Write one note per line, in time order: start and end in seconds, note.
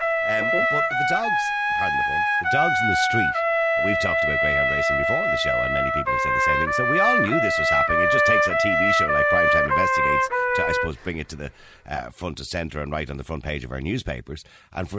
0.00 0.90 E5
0.90 1.20 F#5
1.22 2.43 G#5
2.43 3.34 F#5
3.34 6.06 E5
6.06 6.66 C5
6.66 7.26 D5
7.31 7.88 E5
7.88 8.49 D5
8.49 9.07 E5
9.07 9.67 D5
9.69 10.29 C5
10.30 10.91 B4